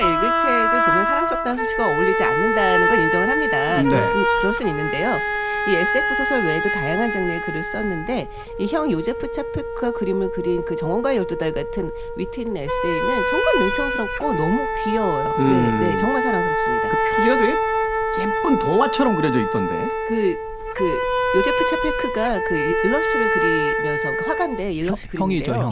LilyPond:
\new Staff \with { instrumentName = "oboe" } { \time 4/4 \tempo 4 = 78 e'2 a'2~ | a'4 ais'4 gis'2~ | gis'2. ais'4~ | ais'1~ |
ais'8 b'2 a'4.~ | a'1~ | a'2. b'4~ | b'4 a'2. | }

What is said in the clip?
읽을 책을 보면 사랑스럽다는 수식어가 어울리지 않는다는 건 인정을 합니다. 네. 그럴, 수, 그럴 수는 있는데요. 이 SF 소설 외에도 다양한 장르의 글을 썼는데 이형 요제프 차페크가 그림을 그린 그 정원가의 열두 달 같은 위트 있는 에세이는 정말 능청스럽고 너무 귀여워요. 음. 네, 네, 정말 사랑스럽습니다. 그 표지가 되게 예쁜 동화처럼 그려져 있던데. 그, 그, 요제프 차페크가 그 일러스트를 그리면서 그러니까 화가인데 일러스트 형, 형이죠, 그리는데요.